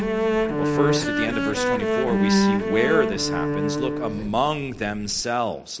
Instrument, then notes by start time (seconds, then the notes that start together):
cello
0.00 A3
0.49 D3
1.03 D4
1.30 C#4
1.54 B3
1.80 A3
2.09 G3
2.60 A3
3.13 D3